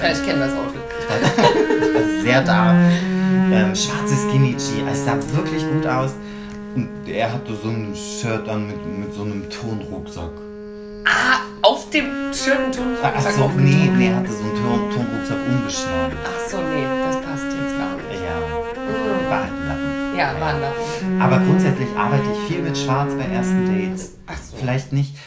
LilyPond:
\new Staff \with { instrumentName = "cello" } { \time 4/4 \tempo 4 = 80 cis'4 ais4 dis'4 cis'16 f8. | fis4 gis4 cis4 dis4 | gis1~ | gis1 |
cis'8 c'8 ais8 gis8 fis4 gis4 | cis'4 c'8 ais8 c'4 cis'4 | ais4 c'4 cis'4 ais4 | fis4 gis4 cis4 fis4 | }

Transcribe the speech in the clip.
Ja, ich kenne das Outfit. Ich war, ich war sehr da. Ähm, schwarze Skinny G. Es sah wirklich gut aus. Und er hatte so ein Shirt dann mit, mit so einem Turnrucksack. Ah, auf dem Shirt ein Turnrucksack Ach so, nee, nee, er hatte so einen Turn Turnrucksack umgeschnallt. Ach so, nee, das passt jetzt gar nicht. Ja, mm. war halt ein Lappen. Ja, war ein Lappen. Aber grundsätzlich arbeite ich viel mit Schwarz bei ersten Dates. Ach so. Vielleicht nicht.